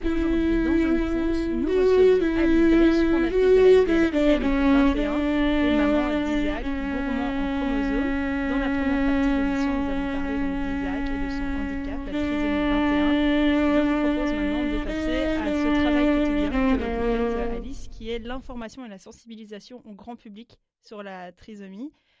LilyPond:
\new Staff \with { instrumentName = "viola" } { \time 4/4 \tempo 4 = 109 e'2. fis'4 | e'2 fis'4 e'8 d'8 | cis'4 d'2. | cis'1~ |
cis'1~ | cis'2 d'2~ | d'2. dis'4 | d'2 c'8 ais4. | }